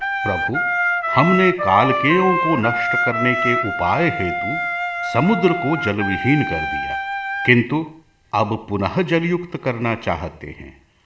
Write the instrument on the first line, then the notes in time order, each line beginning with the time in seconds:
trumpet
0.00 G5
0.53 F5
1.02 E5
1.58 D5
2.09 C5
2.62 F5
3.12 E5
3.63 F5
5.99 G5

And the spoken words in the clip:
प्रभु हमने कालकेयों को नष्ट करने के उपाय हेतु समुद्र को जलविहीन कर दिया। किंतु अब पुनः जलयुक्त करना चाहते हैं।